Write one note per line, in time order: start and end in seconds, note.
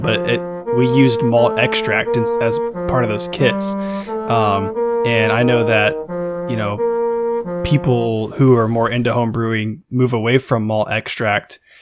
0.00 0.64 F3
0.64 1.32 A#3
1.35 2.02 A3
2.04 2.72 A#3
2.73 3.37 F3
3.37 4.04 G3
4.06 4.73 A3
4.73 5.38 A#3
5.38 6.05 D#3
6.07 6.75 F3
6.76 7.43 A#3
7.43 8.11 F3